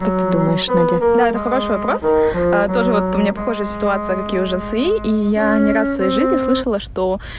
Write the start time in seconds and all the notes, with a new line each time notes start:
0.00 F#3
0.67 B3
1.00 A#3
1.32 G#3
2.01 D#3
2.32 F3
2.66 F#3
3.35 G#3
5.35 C#4
5.98 C4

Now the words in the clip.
Как ты думаешь, Надя? Да, это хороший вопрос. А, тоже вот у меня похожая ситуация, как и у ЖСИ, и я не раз в своей жизни слышала, что